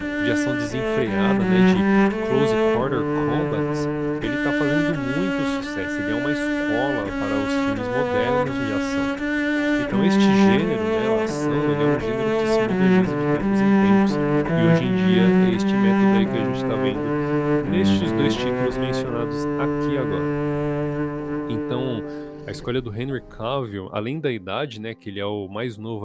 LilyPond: \new Staff \with { instrumentName = "cello" } { \time 4/4 \tempo 4 = 85 d'4 a8 g8 fis8 g8 a4 | d2 d'4 cis'4 | d'2 cis'4 b4 | cis'4 d'4 g4 a4 |
d4 a4 fis8 d8 g4 | d8 e8 fis4 g4 c4 | d4 g,8 a,8 b,8 c8 d4~ | d1 | }